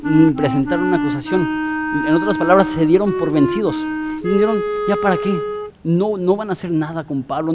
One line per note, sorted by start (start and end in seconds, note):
0.00 0.30 D4
0.32 0.62 C4
0.62 1.22 D4
1.22 3.02 D#4
3.02 3.32 F#4
3.32 3.62 F4
3.62 4.21 D#4
4.21 5.70 G#4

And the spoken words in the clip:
Ni presentar una acusación. En otras palabras, se dieron por vencidos. Dijeron, ¿ya para qué? No, no van a hacer nada con Pablo.